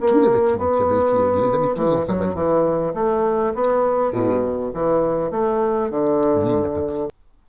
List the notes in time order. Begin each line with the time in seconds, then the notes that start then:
0.00 A#3
0.58 B3
1.75 E3
2.07 F#3
2.34 E3
2.94 A3
3.54 B3
4.12 B2
4.73 E3
5.30 A3
5.90 D3